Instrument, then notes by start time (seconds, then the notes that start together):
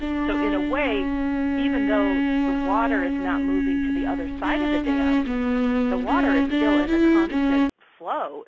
viola
0.00 D4
0.79 C#4
4.44 D4
4.84 C#4
5.26 B3
6.08 C#4
6.50 D4
6.87 E4
7.30 C#4